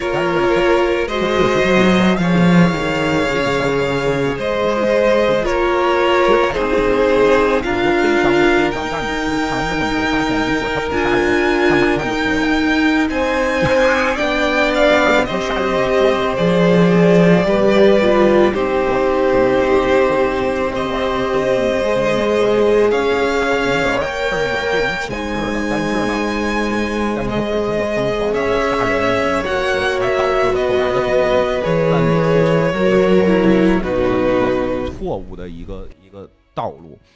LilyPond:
<<
  \new Staff \with { instrumentName = "violin" } { \time 4/4 \tempo 4 = 55 cis''4 dis''4 f''2 | dis''4 cis''4 c''4 f''4 | g''2 gis''4 g''4 | gis''4 g''8 f''8 dis''4 d''4~ |
d''4 c''2 dis''4~ | dis''4 f''4 g''4 gis''4~ | gis''4 dis''4 e''4 fis''8 e''8 | dis''4 cis''2 b'4 | }
  \new Staff \with { instrumentName = "violin" } { \time 4/4 ais'4 c''4 cis''2 | c''4 ais'4 gis'4 ais'4~ | ais'1 | c''4 d''4 c''2 |
b'4 g'2 c''4~ | c''4 cis''2 c''4~ | c''2 cis''2 | b'2 ais'4 fis'4 | }
  \new Staff \with { instrumentName = "viola" } { \time 4/4 f'4 fis'4 gis'2~ | gis'4 f'4 dis'4 f'4 | dis'2 f'4 dis'4~ | dis'4 d'4 g'4 gis'4 |
g'8 f'8 dis'2 g'4 | gis'2 ais'4 dis'4~ | dis'4 gis'2 fis'4~ | fis'4 gis'4 fis'8 e'8 dis'4 | }
  \new Staff \with { instrumentName = "cello" } { \time 4/4 ais4 gis8 fis8 f8 dis8 cis4 | gis4 ais4 c'4 d'4 | dis'2 d'4 dis'4 | c'4 b4 c'4 f4 |
g4 c'2. | gis4 cis'4 ais4 gis4~ | gis2 cis'4 ais4 | b4 e4 fis4 b,4 | }
>>